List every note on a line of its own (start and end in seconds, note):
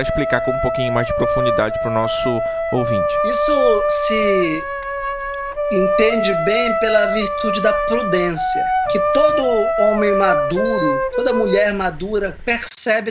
0.00 1.08 E5
1.08 1.63 D5
1.67 2.76 E5
2.76 4.42 D5
4.42 5.54 C#5
5.55 6.09 D5
6.09 7.19 E5
7.19 8.30 D5
8.34 8.86 F#5
8.86 9.41 D5
9.42 9.96 E5
9.96 10.52 D5
10.55 11.10 C5
11.11 11.67 B4